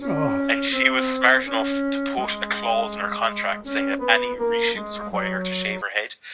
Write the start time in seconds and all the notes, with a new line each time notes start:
0.00 C#4
0.71 C4
1.46 C#4
2.17 G#3
3.64 C#4
3.98 B3
4.38 A#3
4.74 G#3
5.11 F#3